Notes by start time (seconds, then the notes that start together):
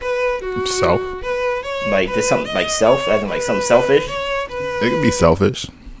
0.01 B4
0.41 F#4
1.22 B4
1.62 C#5
2.06 B4
2.45 D#5
2.84 C#5
3.27 B4
4.07 C#5
4.48 B4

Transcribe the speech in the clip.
Self. like just something like self as in like something selfish It could be selfish.